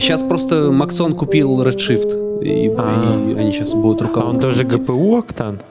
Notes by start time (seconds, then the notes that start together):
0.00 C4
0.61 F3
1.26 G3
1.84 G#3
2.47 A3
2.74 B3
3.06 C4
3.37 D4
3.68 E4
4.30 C4